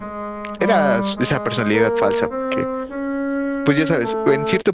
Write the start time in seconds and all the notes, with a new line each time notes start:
0.00 G#3
0.58 G3
1.15 G#3
1.72 A#3
2.29 C4
2.88 C#4
4.01 A3